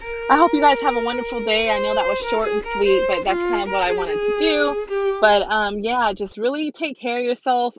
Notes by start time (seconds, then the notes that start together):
0.00 A#4
1.65 C5
2.22 A#4
2.42 G#4
2.63 A#4
2.84 C5
3.27 F4
3.65 A#4
3.87 G#4
3.97 G4
4.06 G#4
4.87 G4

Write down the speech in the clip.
I hope you guys have a wonderful day. I know that was short and sweet, but that's kind of what I wanted to do. But um, yeah, just really take care of yourself.